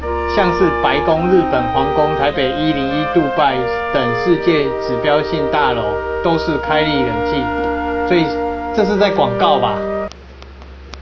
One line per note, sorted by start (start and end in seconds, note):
0.00 1.14 A#3
0.00 1.18 F4
0.00 1.15 D5
0.00 0.58 A#5
0.59 1.14 G#5
1.14 1.71 C4
1.14 1.73 D#4
1.14 2.88 D#5
1.14 2.29 G5
1.71 2.29 A#3
1.71 2.31 G4
2.29 3.44 G#3
2.29 3.46 C5
2.29 4.34 F5
2.89 3.16 D5
3.16 3.44 C5
3.47 4.61 A#3
3.47 4.04 A#4
3.47 4.62 D5
4.04 4.31 G#4
4.31 6.62 G4
4.31 6.61 D#5
4.61 6.63 D#3
4.61 10.08 A#4
6.61 8.94 A#3
6.61 8.92 D4
6.61 8.92 F5
8.92 10.08 G3
8.92 10.07 G4
8.92 9.51 D5
9.51 10.08 D#5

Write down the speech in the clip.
像是白宫、日本皇宫、台北一零一、杜拜等世界指标性大楼，都是开利冷气所以这是在广告吧？